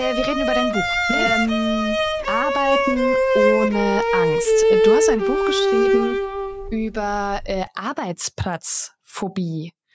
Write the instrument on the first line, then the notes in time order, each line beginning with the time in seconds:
violin
0.00 D#5
0.73 F5
1.48 D#5
2.24 C#5
2.96 C5
3.71 A#4
4.44 A4
5.19 G4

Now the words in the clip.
äh, wir reden über dein Buch. Mhm. Ähm, Arbeiten ohne Angst. Du hast ein Buch geschrieben über äh, Arbeitsplatzphobie.